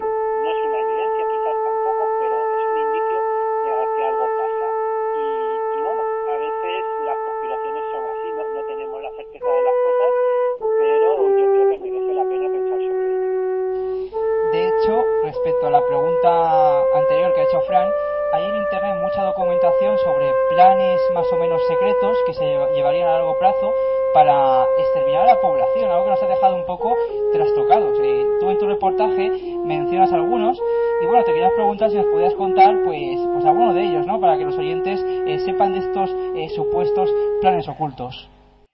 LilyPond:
\new Staff \with { instrumentName = "horn" } { \time 4/4 \tempo 4 = 51 a'1~ | a'1 | b'4 a'8 g'8 fis'2 | a'4 b'4 c''4 d''4~ |
d''8 c''4. b'4 c''4~ | c''2~ c''8. ais'16 gis'4~ | gis'8 fis'8 f'4 ais'4 gis'8 fis'8 | f'4 fis'2 gis'4 | }